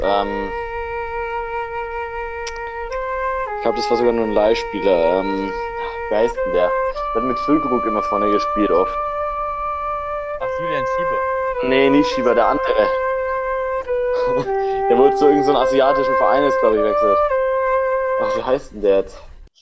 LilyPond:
\new Staff \with { instrumentName = "flute" } { \time 4/4 \tempo 4 = 104 ais'1~ | ais'4 c''4 gis'4 ais'4~ | ais'2. c''4 | d''1~ |
d''2 c''2 | b'4 c''2. | b'4 g'2 c''4~ | c''4 d''4 c''2 | }